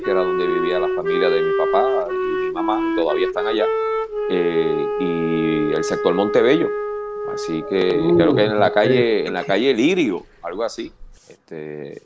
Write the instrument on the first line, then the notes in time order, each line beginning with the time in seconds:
clarinet
0.00 F#4
1.02 G4
2.05 F#4
2.53 E4
3.05 F#4
3.33 G#4
3.56 A4
4.06 G#4